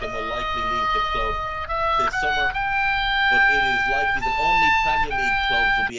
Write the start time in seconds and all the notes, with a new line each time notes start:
0.00 D#5
1.68 E5
2.11 F#5
2.53 G5
4.21 A5
5.09 G5